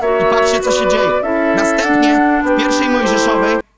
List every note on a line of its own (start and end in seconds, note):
0.00 0.60 A#3
0.00 1.23 F#4
0.00 0.61 C#5
0.00 0.60 E5
0.61 1.21 B3
0.61 1.22 B4
0.61 1.22 D5
1.21 1.81 C#4
1.21 1.83 E4
1.21 2.44 A4
1.21 1.82 E5
1.82 2.42 D4
1.82 3.03 D4
1.82 2.42 F#5
2.42 3.02 B3
2.42 3.61 G4
2.42 3.01 B4
3.01 3.61 A3
3.01 3.61 E4
3.01 3.61 C5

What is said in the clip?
i patrzcie, co się dzieje. Następnie w pierwszej Mojżeszowej,